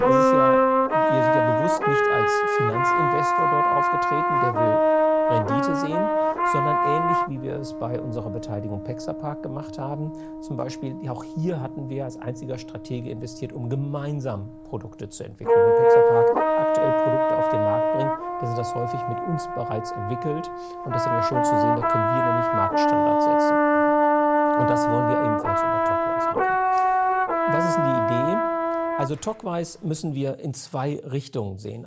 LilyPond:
\new Staff \with { instrumentName = "trombone" } { \time 4/4 \tempo 4 = 66 c'4 dis'4 gis'4 f'4~ | f'4 dis'4 cis'8 dis'8 f'4 | dis'1~ | dis'1~ |
dis'4 ais4 dis'2 | f'2. e'8 d'8 | e'4 d'2. | e'4 fis'4 e'2 | }